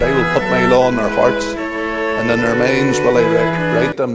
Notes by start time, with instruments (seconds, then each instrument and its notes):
0.00 cello E3 B3, oboe G#4, violin E5
0.39 cello F#3, oboe A4
0.75 cello G#3 E4, violin B4, oboe B4
1.55 cello A3, oboe A4, violin C#5
2.36 cello D3 F#4, violin B4
3.13 cello E3 E4, oboe G#4
3.56 cello D4